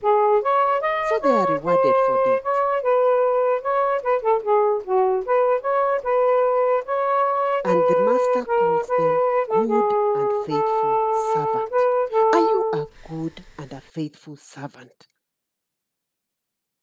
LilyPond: \new Staff \with { instrumentName = "saxophone" } { \time 4/4 \tempo 4 = 149 gis'4 cis''4 dis''4 cis''4 | c''2 cis''4 b'4~ | b'4 cis''4 b'8 a'8 gis'4 | fis'4 b'4 cis''4 b'4~ |
b'4 cis''2 b'4~ | b'4 ais'4 b'4. a'8 | gis'2 a'2~ | a'4 b'4 a'2 | }